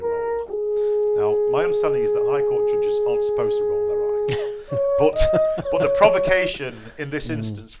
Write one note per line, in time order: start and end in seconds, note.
0.00 0.47 A#4
0.48 4.67 G#4
4.68 5.12 C#5
5.12 5.59 D#5
5.62 6.55 C#5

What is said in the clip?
roll. Now, my understanding is that High Court judges aren't supposed to roll their eyes, but but the provocation in this instance